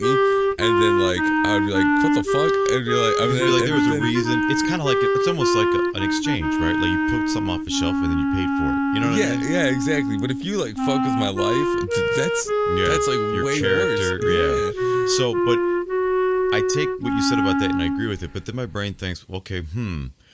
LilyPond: \new Staff \with { instrumentName = "clarinet" } { \time 4/4 \tempo 4 = 106 g'4 f'4 dis'4 d'4 | g'4 gis'4 f'8 d'8 dis'16 f'16 dis'8~ | dis'8 g'4 f'4 dis'8 d'16 dis'8.~ | dis'4. cis'2~ cis'8~ |
cis'2. c'4 | f'4 ais'4 gis'2 | ais'4 gis'4 fis'4 f'4 | fis'2 cis'2 | }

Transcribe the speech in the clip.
me, and then like I would be like, what the fuck? I'd be like, I You'd mean, be like there was a reason. It's kind of like it's almost like a, an exchange, right? Like you put something off a shelf and then you paid for it. You know what yeah, I mean? yeah, exactly. But if you like fuck with my life, that's Yeah, that's like your way worse. Yeah. So, but I take what you said about that and I agree with it. But then my brain thinks, okay, hmm,